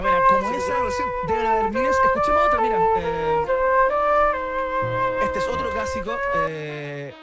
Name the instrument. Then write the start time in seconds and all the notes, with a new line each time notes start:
flute
0.03 C5
0.41 B4
1.27 A4
1.73 C5
2.15 D5
2.57 A4
3.02 A#4
3.47 C5
3.89 D5
4.32 C5
6.06 C#5